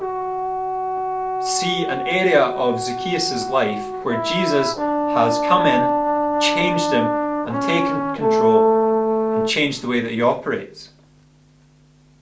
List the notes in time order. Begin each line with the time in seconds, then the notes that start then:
0.00 F#4
4.08 E4
4.76 D4
7.51 C#4
8.18 A3